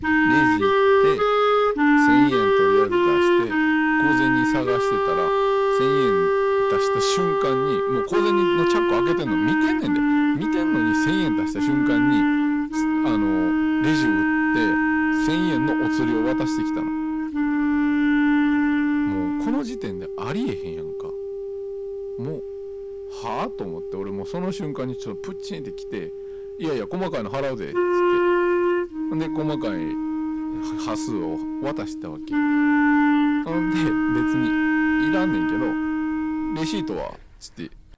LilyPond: \new Staff \with { instrumentName = "clarinet" } { \time 4/4 \tempo 4 = 52 dis'8 g'8 gis'8 d'8 g'8 f'8 dis'4 | g'2. f'4 | dis'8 d'8 dis'4 d'4 dis'4~ | dis'2. d'4~ |
d'4 g'2.~ | g'1 | f'4 dis'2. | d'4 dis'2. | }